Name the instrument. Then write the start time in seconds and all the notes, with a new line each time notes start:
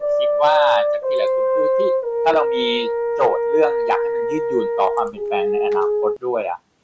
horn
0.00 D5
1.03 C5
2.03 A#4
5.15 G#4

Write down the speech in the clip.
คิดว่าจากที่หลายคนพูดที่ถ้าเรามีโจทย์เรื่องอยากให้มันยืดหยุ่นต่อความเปลี่ยนแปลงในอนาคตด้วยอะ